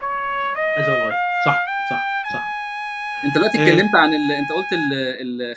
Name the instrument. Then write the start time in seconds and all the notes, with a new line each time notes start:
trumpet
0.00 C#5
0.55 D#5
1.10 F5
1.66 G5
2.24 G#5